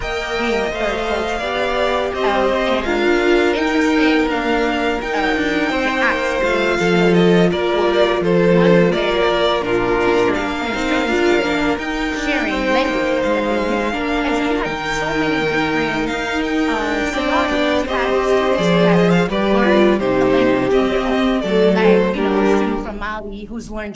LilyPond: <<
  \new Staff \with { instrumentName = "violin" } { \time 4/4 \tempo 4 = 84 g''4 f''2 dis''4 | f''4 g''4 f''4 g''4~ | g''4 f''4 dis''8 d''4 c''8~ | c''8 d''4 ais'4 f''4.~ |
f''8 g''2 f''4.~ | f''8 g''2 f''8 g''4~ | g''4 dis''4 d''8 dis''16 f''16 d''4 | c''4 dis''4 d''8 c''8 ais'4 | }
  \new Staff \with { instrumentName = "violin" } { \time 4/4 dis''2 d''4 c''4 | ais'1 | c''4. a'4 ais'4 a'8~ | a'8 ais'4 f'4 ais'4.~ |
ais'4. c''2 ais'8~ | ais'1 | d''4 c''2 b'4 | g'2 a'4 g'4 | }
  \new Staff \with { instrumentName = "viola" } { \time 4/4 ais'4 c''4 g'2 | f'4 dis'4 ais4 dis'4~ | dis'4 f'2.~ | f'4. d'4. dis'8 f'8 |
d'8 dis'2. d'8~ | d'8 dis'2.~ dis'8 | d'4 g'4 gis'4 g'8 f'8 | dis'4 c'4 a4 d'4 | }
  \new Staff \with { instrumentName = "cello" } { \time 4/4 ais4 a4 b4 c'4 | d'4 dis'4 d'4 dis'8 d'8 | c'8 ais8 a8 f4 ais4 f8~ | f8 ais4 ais,4 ais8 c'8 d'8 |
ais8 dis'8 d'8 c'8 ais8 gis4 ais8~ | ais8 dis2 dis'4 d'8 | c'8 b8 c'4 f4 g4 | c4 c'4 fis4 g4 | }
>>